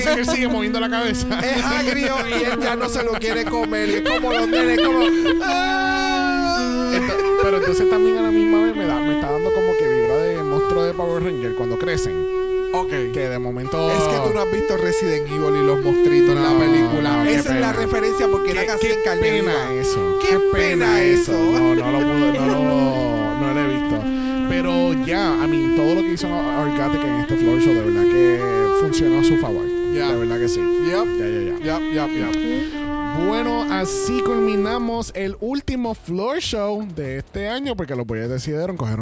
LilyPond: \new Staff \with { instrumentName = "viola" } { \time 4/4 \tempo 4 = 55 b2 ais4 dis'4 | e'4 cis'4 b8 g'8 fis'8 e'8 | d'8 a'4 g'8 fis'2~ | fis'8 g'8 a'4 g'8 f'8 e'8 d'8 |
c'16 g'8. a'4 g'4 f'8 e'8 | d'8 c'8 d'4 c'4 e'4 | d'4 e'8 f'8 g'8 e'8 f'4~ | f'4 dis'4 d'4 g'4 | }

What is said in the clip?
eso es que él sigue moviendo la cabeza. Es agrio y él ya no se lo quiere comer. Y es como los nenes, como. Pero entonces también a la misma vez me, da, me está dando como que vibra de monstruo de Power Ranger cuando crecen. Ok. Que de momento. Es que tú no has visto Resident Evil y los monstruitos en la película. no, Esa es la referencia porque eran ¿Qué, así qué en carne pena viva. eso. Qué pena eso. No, no lo puedo, no lo, no lo he visto. Pero ya, I mean, todo lo que hizo Orgatic en este floor show, de verdad que funcionó a su favor. De verdad que sí. Yep. Ya, ya, ya. Yep, yep, yep. Bueno, así culminamos el último floor show de este año porque los boys decidieron coger